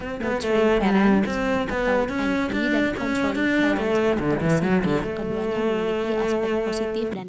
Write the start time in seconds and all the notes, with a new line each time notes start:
0.00 C4
0.23 B3
0.42 A3
0.81 G3
1.26 C4
1.69 B3
2.08 C#4
2.52 D4
2.96 C#4
3.35 D4
3.76 A3
4.19 D3
4.41 E3
4.62 F#3
4.84 D3
5.02 A3